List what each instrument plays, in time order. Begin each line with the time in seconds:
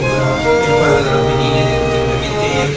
0.00 bassoon G#3, horn D#4, saxophone C5, violin G#5
0.20 violin F5
0.43 bassoon A#3, saxophone A#4
0.63 horn D4
0.83 saxophone G#4
1.01 bassoon D#3, horn A#3, saxophone G4, violin D#5
2.26 bassoon G#3, horn G#3, saxophone G#4
2.47 horn C4, violin F5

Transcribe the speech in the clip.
bueno, el cuadro de las meninas, indiscutiblemente, y el